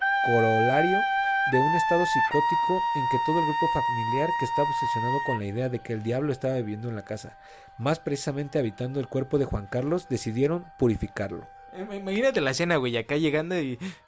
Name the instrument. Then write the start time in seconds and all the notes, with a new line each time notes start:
trumpet
0.00 G5
1.52 A5
2.30 A#5
5.40 G5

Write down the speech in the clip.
corolario de un estado psicótico en que todo el grupo familiar que estaba obsesionado con la idea de que el diablo estaba viviendo en la casa, más precisamente habitando el cuerpo de Juan Carlos, decidieron purificarlo. Imagínate la escena, güey, acá llegando y...